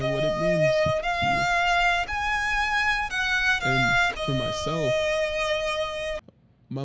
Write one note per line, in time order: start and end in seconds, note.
0.00 1.02 D#5
1.02 2.05 F5
2.07 3.10 G#5
3.10 3.60 F#5
3.60 4.12 F5
4.16 6.19 D#5